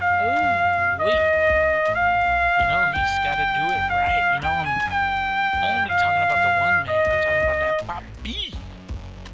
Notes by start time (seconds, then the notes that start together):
0.00 F5
0.98 D#5
1.94 F5
2.93 G5
3.89 F5
4.43 G5
4.64 G#5
4.90 G5
5.88 F5
6.87 D#5